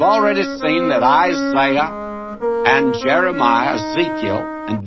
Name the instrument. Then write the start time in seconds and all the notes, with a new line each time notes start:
bassoon
0.00 C#4
0.59 C4
1.19 C#4
1.76 G#3
2.39 A#3
2.99 C4
3.30 C#4
3.60 D#4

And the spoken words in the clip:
already seen that Isaiah and Jeremiah, Ezekiel, and